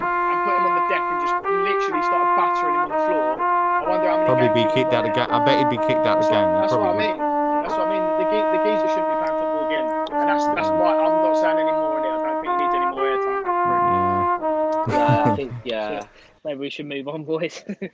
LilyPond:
\new Staff \with { instrumentName = "trombone" } { \time 4/4 \tempo 4 = 125 f'2. g'4 | f'2 dis'4 f'4 | dis'2. d'4 | dis'2. d'4 |
dis'1~ | dis'4 d'4 dis'2~ | dis'2 f'4 g'4 | f'2 dis'4 d'4 | }